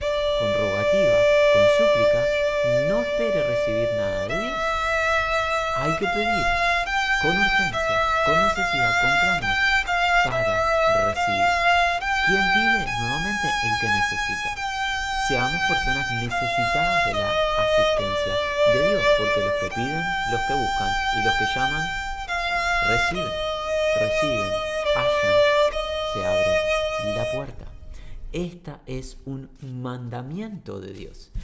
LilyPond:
\new Staff \with { instrumentName = "violin" } { \time 4/4 \tempo 4 = 70 d''1~ | d''4 e''2 f''4 | g''4 e''4 f''4 g''8 f''8 | e''4 f''4 g''4 gis''4~ |
gis''4 g''2 f''4 | dis''4 d''2 g''4~ | g''2 f''4 dis''4~ | dis''4 d''4 dis''2 | }